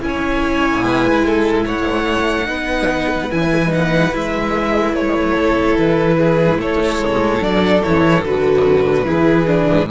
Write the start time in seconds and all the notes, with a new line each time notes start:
0.00 C#4 E4 G#5
0.07 C#5
0.82 G#3 B4
1.25 A4
1.65 A3 C#5 F#5
2.45 B3 D#4 B4
3.30 E3 E4 G#5
3.68 D#4 F#5
4.11 G#3 E4 E5
4.92 A3 C#5
5.34 A4
5.77 E3 B4
6.17 G#4
6.58 A3 A4 C#5
6.98 G#3
7.40 F#3 D4 D5
7.82 E3 E4 C#5
8.24 D3 F#4 B4
9.04 E3 E4 G#4
9.46 D4